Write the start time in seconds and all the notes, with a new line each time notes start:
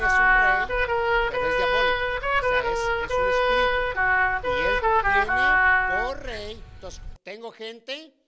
0.00 F#4
0.68 B4
0.87 A#4
1.32 B4
2.22 C#5
2.42 B4
2.63 A#4
3.09 B4
3.95 F#4
4.43 B4
4.82 A4
5.03 G4
5.27 F#4